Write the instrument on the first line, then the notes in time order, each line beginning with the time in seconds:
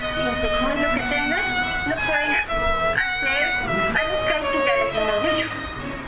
violin
0.00 D#5
0.75 E5
0.98 F#5
1.96 G#5
2.48 E5
2.96 F#5
3.67 E5
3.95 D#5
4.42 C#5
4.94 D#5